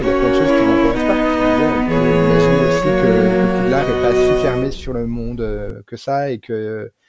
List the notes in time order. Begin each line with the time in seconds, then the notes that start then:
0.00 A#3 C#4 F#4 C#5
0.48 E4
0.93 B3 D#4 D#5
1.87 E3 G#4 C#5
2.80 F#3 A#3 F#4
3.74 B2 F#3 D#5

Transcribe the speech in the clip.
il y a plein de choses qui ne l'intéressent pas. Et ouais, on peut imaginer aussi que, que Poudlard n'est pas si fermé sur le monde euh, que ça, et qu'il